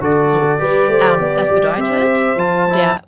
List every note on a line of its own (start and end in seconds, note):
0.00 0.59 D3
0.00 0.58 F#4
0.00 0.60 A4
0.00 1.79 D5
0.58 0.87 G3
0.58 2.37 G4
0.58 0.90 B4
0.87 1.17 A3
0.87 1.19 C5
1.19 1.49 B3
1.19 1.78 D5
1.49 1.77 G3
1.77 2.35 C4
1.77 2.97 C5
1.77 2.39 E5
2.35 2.95 F3
2.35 2.68 F4
2.35 2.97 A5
2.69 2.97 E4